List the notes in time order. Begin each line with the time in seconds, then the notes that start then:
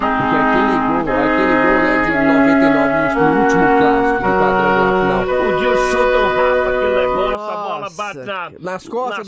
0.00 G#3 C4 D#4 G#4
1.04 C4 D#4 G#4 D#5
2.07 C#4 E5
3.14 A#3 F#4 F#5
4.20 F#3 F#4 A#4
5.27 B3 B4 D#5